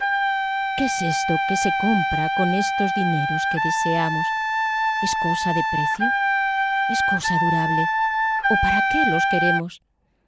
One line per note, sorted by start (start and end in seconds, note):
0.00 3.56 G5
3.56 5.96 A5
5.99 7.19 G5
7.22 8.42 A5
8.43 9.60 G5